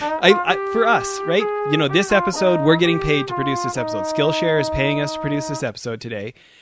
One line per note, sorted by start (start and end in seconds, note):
0.00 0.22 D#4
0.27 0.46 F4
0.46 1.39 G4
1.39 1.86 G#4
1.89 2.10 G4
2.10 2.33 F4
2.35 2.82 D#4
2.83 3.28 G4
3.28 3.75 F4
3.75 5.63 D#4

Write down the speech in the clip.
I, I, for us, right? You know, this episode, we're getting paid to produce this episode. Skillshare is paying us to produce this episode today.